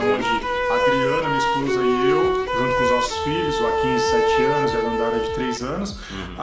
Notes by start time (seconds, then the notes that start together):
0.00 G#4
0.20 A#4
0.41 B4
1.21 A#4
1.67 F#4
2.46 B4
3.09 A4